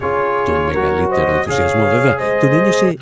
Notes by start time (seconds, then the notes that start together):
0.00 C#4 F4 G#4 C#5
0.72 F#3 F#4 A#4
1.08 C5 D#5
1.46 C#3 G#4 C#5 F5
2.18 G#3 C5 D#5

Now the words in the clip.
Τον μεγαλύτερο ενθουσιασμό βέβαια τον ένιωσε